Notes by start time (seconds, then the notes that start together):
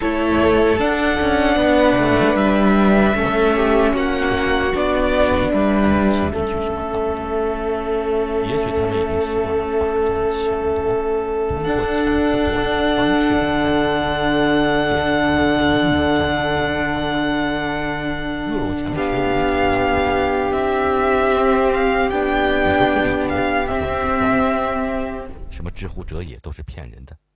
0.00 A3 E4 A4 C#5
0.78 D4 F#5
1.20 C#4
1.56 B3 B4
1.97 A3
2.34 G3 E5
3.14 A3 C#4 A4
3.55 G4
3.93 A#3 F#4 F#5
4.73 B3 D4 D5
5.51 G3 B4 E5
6.31 A3 C#4 A4
11.63 D4 F#5
13.40 D3
18.94 B3 G4 F5
20.51 C4 E5
21.33 C4
21.73 F5
22.10 B3 D4 G5
23.28 F5
23.67 C4 E5